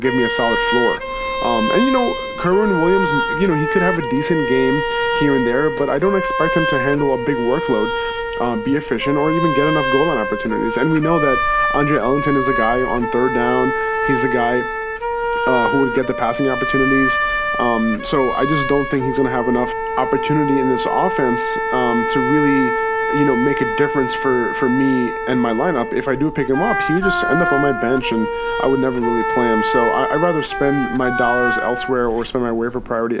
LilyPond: \new Staff \with { instrumentName = "oboe" } { \time 4/4 \tempo 4 = 60 ais'4 c''4. ais'4 a'8 | ais'2 c''4 ais'4~ | ais'4 c''4. ais'8 d''4 | cis''4 a'2 ais'4 |
d''2 cis''4 a'4~ | a'1~ | a'2~ a'8 g'8 f'4 | ais'4 a'4. g'8 fis'4 | }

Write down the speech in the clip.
give me a solid floor. Um, and you know, Kerwynn Williams, you know, he could have a decent game here and there, but I don't expect him to handle a big workload, uh, be efficient, or even get enough goal line opportunities. And we know that Andre Ellington is a guy on third down. He's the guy uh, who would get the passing opportunities. Um, so I just don't think he's going to have enough opportunity in this offense um, to really, you know, make a difference for for me and my lineup. If I do pick him up, he would just end up on my bench, and I would never really play him. So I, would rather spend my dollars elsewhere or spend my waiver priority